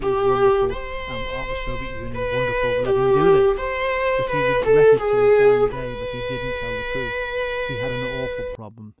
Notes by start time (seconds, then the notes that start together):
0.02 G4
0.69 C5
2.14 B4
2.84 G4
3.57 C5
4.28 B4
4.64 A4
4.98 G#4
5.71 B4